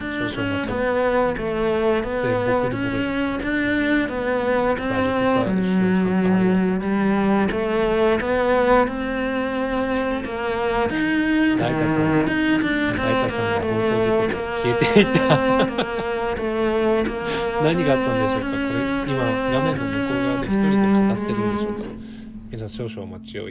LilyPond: \new Staff \with { instrumentName = "cello" } { \time 4/4 \tempo 4 = 88 d'8 cis'8 b4 a4 b4 | cis'4 d'4 b4 c'4 | fis2 g4 a4 | b4 c'2 ais4 |
dis'4 dis4 dis'8 d'8 c'8 ais8 | a4 ais4 c'4 ais4 | a4 ais4 c'4 cis'4 | c'4 cis'4 g4 gis4 | }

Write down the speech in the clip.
少々お待ちを。C'est beaucoup de bruit. Mm. Bah je peux pas, je suis en train de parler d'accord. ライタさんライタさんが放送事故で消えていた。何があったんでしょうか？これ今画面の向こう側で一人で語ってるんでしょうか？皆さん少々お待ちを。